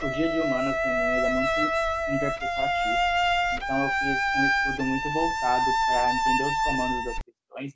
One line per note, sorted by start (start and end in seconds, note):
0.00 2.39 E5
2.39 3.59 F5
3.60 4.79 G5
4.79 7.19 A5